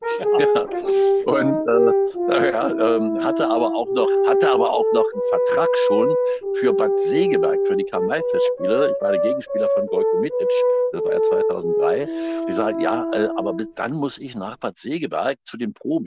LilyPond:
\new Staff \with { instrumentName = "horn" } { \time 4/4 \tempo 4 = 140 ais'8 gis'4 g'16 f'16 g'4 dis'4 | g'4 f'4 e'2~ | e'4 g'2 a'4 | b'2. g'4~ |
g'2~ g'8 a'8 b'4 | cis''4 d''4 cis''4 a'4 | b'4. a'4. gis'4 | e'1 | }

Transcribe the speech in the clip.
Ja. Ja. Und äh, ja, ähm, hatte aber auch noch, hatte aber auch noch einen Vertrag schon für Bad Segeberg, für die Karl-May-Festspiele. Ich war der Gegenspieler von Gojko Mitic, das war ja 2003. Ich sage, ja, äh, aber bis dann muss ich nach Bad Segeberg zu den Proben.